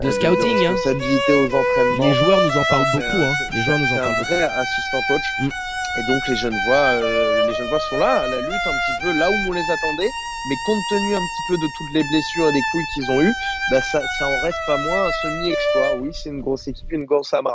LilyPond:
\new Staff \with { instrumentName = "violin" } { \time 4/4 \tempo 4 = 120 b'2 cis''4 b'4 | d''4 e''4 fis''4 g''4 | e''8 fis''8 g''2 fis''4~ | fis''4 g''4 d''4 dis''4~ |
dis''4 f''4 g''4 a''4 | ais''1 | a''2 g''2 | fis''4 e''2 d''4 | }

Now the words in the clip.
De, euh, scouting, de hein. responsabilité aux entraînements. Les joueurs nous en parlent beaucoup. Hein. Les joueurs nous en parlent beaucoup. C'est un vrai assistant coach. Mm. Et donc les jeunes voix, les jeunes voix sont là à la lutte un petit peu là où on les attendait mais compte tenu un petit peu de toutes les blessures et des couilles qu'ils ont eues, bah ça, ça en reste pas moins un semi-exploit. Oui, c'est une grosse équipe, une grosse